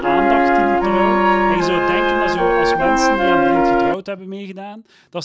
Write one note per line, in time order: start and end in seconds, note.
0.00 0.80 C#4
0.00 2.76 F4
0.00 0.81 G#4
0.00 0.80 F5
0.80 1.59 G3
0.80 1.58 C#5
0.80 1.58 A#5
1.58 2.37 G#3
1.58 2.36 C5
1.58 2.36 G#5
2.36 2.77 A#3
2.36 2.75 C#5
2.36 3.15 G5
2.77 3.17 C4
2.77 3.17 E4
2.77 3.54 C5
3.17 3.94 C#4
3.17 3.94 F4
3.17 3.94 F5
3.54 3.93 A#4